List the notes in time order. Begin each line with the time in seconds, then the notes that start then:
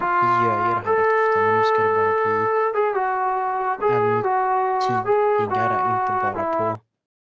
0.00 F4
0.85 A4
2.73 G#4
2.94 F#4
3.81 G#4
4.23 F#4
5.05 G#4
5.50 F#4
6.34 E4